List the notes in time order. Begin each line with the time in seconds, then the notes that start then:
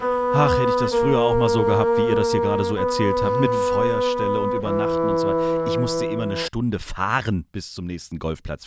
0.00 B3
0.90 A#3
2.76 B3
4.63 E3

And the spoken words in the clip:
Ach, hätte ich das früher auch mal so gehabt, wie ihr das hier gerade so erzählt habt, mit Feuerstelle und Übernachten und so weiter. Ich musste immer eine Stunde fahren bis zum nächsten Golfplatz.